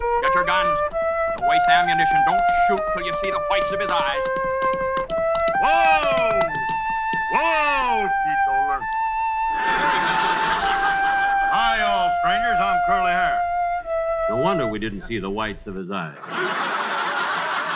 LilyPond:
\new Staff \with { instrumentName = "flute" } { \time 4/4 \tempo 4 = 130 ais'8 c''8 d''4 e''4 f''4 | g''4 f''4 dis''8 d''4.~ | d''4 c''2 e''4 | g''4 e''4 a''2~ |
a''4 g''2 a''4~ | a''2. g''4~ | g''4. f''2~ f''8~ | f''2 e''2 | }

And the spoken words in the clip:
Get your guns. Don't waste ammunition. Don't shoot till you see the whites of his eyes. Whoa! Whoa, teetotaler. Hi, all strangers. I'm Curly Hair. No wonder we didn't see the whites of his eyes.